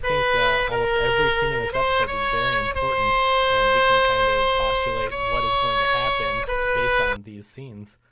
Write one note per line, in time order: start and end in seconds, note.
0.03 0.71 B4
0.71 1.72 A#4
1.72 2.06 C5
2.06 2.75 C#5
2.75 5.10 C5
5.10 6.46 C#5
6.47 7.15 B4